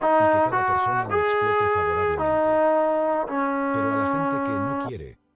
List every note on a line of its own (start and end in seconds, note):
0.01 0.51 D#4
0.51 1.06 F#4
1.10 2.18 G#4
2.18 3.27 D#4
3.27 4.89 C#4